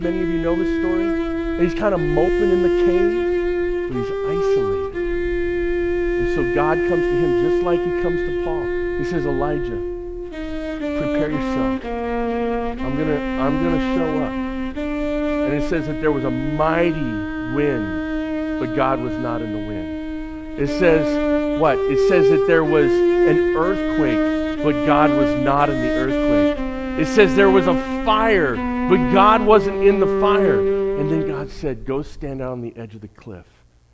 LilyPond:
\new Staff \with { instrumentName = "viola" } { \time 4/4 \tempo 4 = 61 e'2 f'2 | g'4 f'2.~ | f'2~ f'8 dis'8 d'8 c'8 | ais4 c'2 d'4 |
dis'1~ | dis'4 d'4 g'4 f'4 | dis'4 d'4 dis'8 d'8 c'4~ | c'4 b4 g2 | }